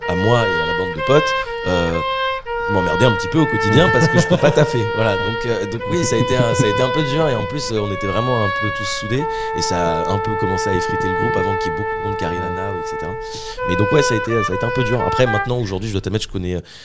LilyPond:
\new Staff \with { instrumentName = "oboe" } { \time 4/4 \tempo 4 = 124 ais'2 c''4 ais'4 | c''4 ais'2 a'4~ | a'4 ais'2. | b'1 |
cis''2. a'4~ | a'1~ | a'1 | b'4. d''8 b'4 a'8 g'8 | }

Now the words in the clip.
à moi et à la bande de potes euh, vous m'emmerdez un petit peu au quotidien parce que je peux pas taffer. Voilà. Donc, euh, donc oui, ça a été un, ça a été un peu dur et en plus, euh, on était vraiment un peu tous soudés et ça a un peu commencé à effriter le groupe avant qu'il y ait beaucoup de monde qui arrive à Now, etc. Mais donc ouais, ça a été, ça a été un peu dur. Après, maintenant, aujourd'hui, je dois t'admettre, je connais,